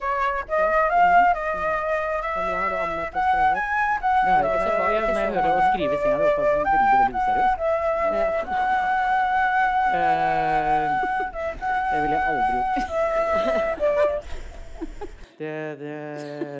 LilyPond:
\new Staff \with { instrumentName = "flute" } { \time 4/4 \tempo 4 = 135 cis''4 dis''4 f''4 dis''4~ | dis''4 e''2 fis''4 | gis''4 fis''4 e''2 | fis''4 d''2 g''4 |
fis''4 e''2 fis''4~ | fis''1~ | fis''4. e''8 fis''2~ | fis''4 e''2 d''4 | }